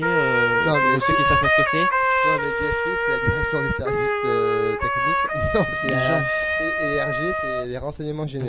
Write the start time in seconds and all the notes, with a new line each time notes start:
0.01 A#4
0.73 C5
1.00 C#5
1.43 D#5
1.66 C#5
1.91 C5
2.38 A#4
3.85 G#4
4.79 C#5
5.28 D#5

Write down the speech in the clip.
Euh, Non, pour ceux qui savent pas ce que c'est. Non, mais DST, c'est la direction des services euh, techniques. Non, c'est Les la- gens- et, RG, c'est les renseignements généraux.